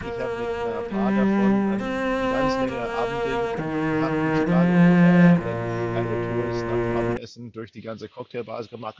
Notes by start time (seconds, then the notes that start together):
0.01 A#3
0.90 G3
1.79 C4
2.68 A#3
3.57 D#3
4.47 F3
5.37 A#2